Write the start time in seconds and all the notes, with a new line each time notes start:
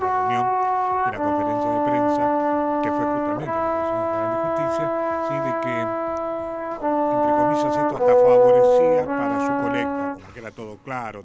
0.00 F#4
1.14 D4
3.41 E4
6.80 D4
7.97 B3
9.04 C#4